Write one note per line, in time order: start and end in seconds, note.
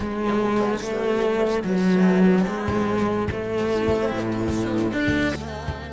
0.00 0.80 G#3
0.81 1.63 A3
1.63 2.45 F#3
2.46 3.28 G#3
3.31 4.11 A3
4.11 4.92 A2
4.92 5.33 D4